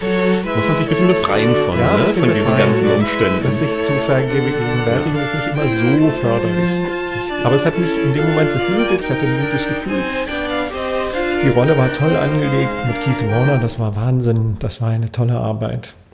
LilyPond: <<
  \new Staff \with { instrumentName = "violin" } { \time 4/4 \tempo 4 = 140 cis''4 e''4 cis''4 d''4 | e''4 cis''4. d''8 e''4 | cis''2 fis''2 | f''4 g''4 a''2~ |
a''2. f''4~ | f''8 g''16 gis''16 g''2 gis''4 | g''8 f''8 dis''4 f''4 g''4~ | g''4 f''2 g''4 | }
  \new Staff \with { instrumentName = "violin" } { \time 4/4 a'4 b'4 a'2 | b'4 a'2 b'4 | a'1~ | a'4 c''2.~ |
c''4 d''4 a'2 | d''4 ais'2 c''4 | d''4 c''4. ais'4. | c''2 ais'2 | }
  \new Staff \with { instrumentName = "viola" } { \time 4/4 fis'4 e'2 fis'4 | e'2 fis'4 e'4~ | e'2 d'2~ | d'4 e'4 f'2~ |
f'2 e'4 f'4~ | f'4 dis'2. | d'4 g'4 f'4 dis'4~ | dis'2 d'4 ais4 | }
  \new Staff \with { instrumentName = "cello" } { \time 4/4 fis4 gis4 a4 d4 | gis4 a4 gis8 fis8 gis4 | a2 d2 | d'4 c'8 ais8 a8 g8 f4 |
f'4 d'4 cis'4 d'4 | ais4 dis'4 d'4 c'4 | b4 c'4 d'4 dis'8 d'8 | c'8 ais8 gis4 ais4 dis4 | }
>>